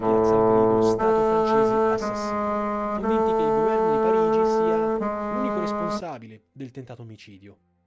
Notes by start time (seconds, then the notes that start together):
0.00 A2
0.98 A3
2.00 G#3
3.02 A3
5.00 G#3